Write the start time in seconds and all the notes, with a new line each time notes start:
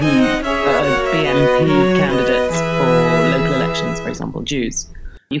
0.00 C4 D#4 D#5 G#5
0.21 F#5
0.41 C#4 G#4 C#5 E5
0.67 B3
0.82 A#3 F#4 F#5
1.04 E5
1.24 B3 B4 D#5
1.65 F#3 A#4 C#5
1.89 C#5
2.08 B3 B4 D#5
2.49 E3 G#4 E5